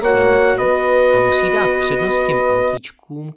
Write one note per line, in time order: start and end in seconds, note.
0.00 0.56 A#3
0.00 2.77 F#4
0.00 0.57 C#5
0.00 0.57 F#5
0.57 2.77 B3
0.57 2.77 B4
0.57 2.77 D#5